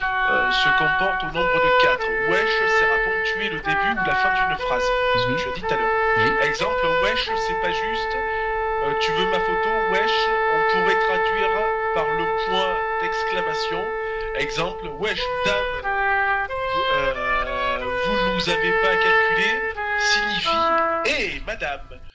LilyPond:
\new Staff \with { instrumentName = "oboe" } { \time 4/4 \tempo 4 = 91 fis'2 b'4 a'4~ | a'4. g'8 fis'4 b'4~ | b'8 a'4. b'4 a'4~ | a'1~ |
a'1~ | a'2. b'4 | g'4 c''4 d''8 cis''8 b'4 | a'2 gis'4 e'4 | }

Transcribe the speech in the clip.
euh, se comporte au nombre de quatre. Wesh sert à ponctuer le début ou la fin d'une phrase. Ce Mhm. que tu as dit tout à l'heure. Oui. Exemple, wesh c'est pas juste. Euh, tu veux ma photo, wesh, on pourrait traduire par le point d'exclamation. Exemple, wesh, madame, euh, vous, euh, vous nous avez pas calculé, signifie, hé, madame,